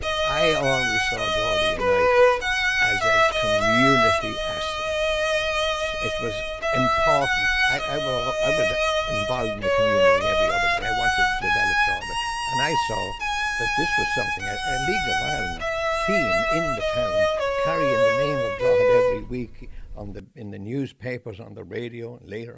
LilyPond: \new Staff \with { instrumentName = "violin" } { \time 4/4 \tempo 4 = 100 dis''4 fis''4 dis''4 b'4 | fis''4 e''8 dis''8 e''4 dis''4~ | dis''2. e''4 | fis''4 dis''2. |
cis''4 dis''8 f''8 fis''4 gis''4 | ais''2 gis''2 | fis''2 e''2 | dis''4 cis''2 b'4 | }